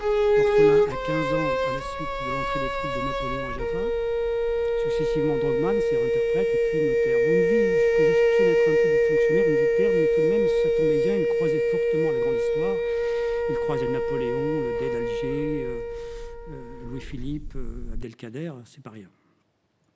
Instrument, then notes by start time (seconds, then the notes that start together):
viola
0.00 G#4
0.90 C5
1.78 C#5
3.58 A#4